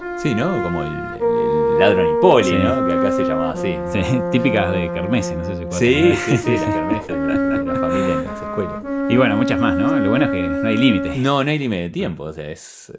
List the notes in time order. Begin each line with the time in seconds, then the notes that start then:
0.00 F4
1.19 A#3
2.36 C4
3.52 F3
5.91 F4
6.43 D#4
7.08 C#4
7.65 C4
8.25 G#3
8.81 C#4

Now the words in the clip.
Sí, ¿no? Como el, el- el ladrón y poli, Sí. ¿no? Que acá se llamaba así. Sí, típicas de kermeses, no sé si cuál Sí, sí, sí, las kermeses de, de la familia en las escuelas. Y bueno, muchas más, ¿no? Lo bueno es que no hay límite. No, no hay límite de tiempo, o sea, es...